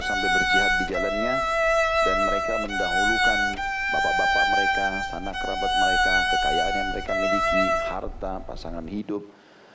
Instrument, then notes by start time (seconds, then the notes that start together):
violin
0.00 F#5
0.93 E5
2.68 F#5
3.56 G5
5.32 F#5
7.07 E5